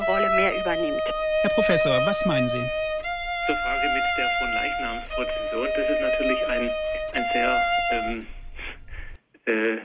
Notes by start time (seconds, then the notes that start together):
0.00 E5
0.51 D#5
3.03 F5
5.09 D#5
7.13 F5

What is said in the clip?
Rolle mehr übernimmt. Herr Professor, was meinen Sie? Zur Frage mit der von Leichnamsprozession, das ist natürlich ein, ein sehr ähm, äh,